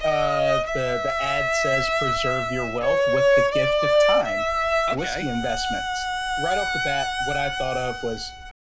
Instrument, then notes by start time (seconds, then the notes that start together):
violin
0.00 D#5
0.66 E5
2.82 C#5
3.51 D5
4.24 E5
4.98 F#5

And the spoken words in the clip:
Uh, the the ad says preserve your wealth with the gift of time. Okay. Whiskey investments. Right off the bat, what I thought of was,